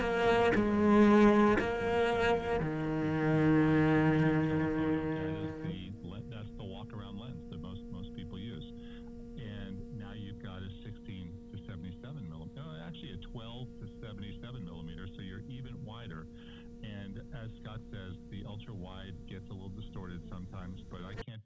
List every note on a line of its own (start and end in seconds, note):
0.00 0.52 A#3
0.55 1.58 G#3
1.58 2.60 A#3
2.60 5.69 D#3
5.69 21.21 A#3